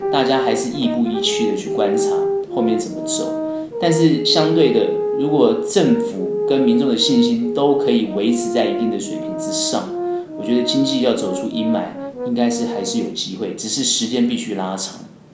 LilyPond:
\new Staff \with { instrumentName = "horn" } { \time 4/4 \tempo 4 = 146 g'4.~ g'16 f'16 dis'8 f'16 g'16 gis'4 | g'2 f'4 dis'4~ | dis'4 ais'4 gis'2~ | gis'2 ais'4 gis'4~ |
gis'4 ais'4 gis'4. dis'8 | f'2 dis'2 | f'4 dis'2 cis'4 | dis'4 cis'8 b8 ais2 | }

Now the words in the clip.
大家还是亦步亦趋的去观察后面怎么走，但是相对的，如果政府跟民众的信心都可以维持在一定的水平之上，我觉得经济要走出阴霾，应该是还是有机会，只是时间必须拉长。